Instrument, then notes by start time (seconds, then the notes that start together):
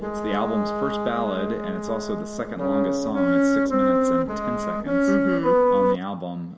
bassoon
0.00 G#3
2.57 C#3
3.12 C#4
3.69 C4
4.27 G#3
4.84 C#4
5.42 B3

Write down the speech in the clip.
It's the album's first ballad, and it's also the second longest song. It's six minutes and ten seconds Mm-hmm. on the album.